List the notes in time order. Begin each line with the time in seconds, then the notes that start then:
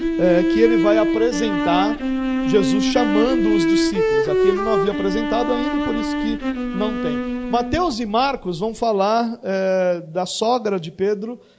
0.00 E4
1.30 D4
1.99 C4
2.94 D4
3.28 E4
3.94 A4
4.26 F#4
4.56 G4
4.91 D4
6.41 C4
6.54 B3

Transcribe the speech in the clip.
é, que ele vai apresentar Jesus chamando os discípulos. Aqui ele não havia apresentado ainda, por isso que não tem. Mateus e Marcos vão falar é, da sogra de Pedro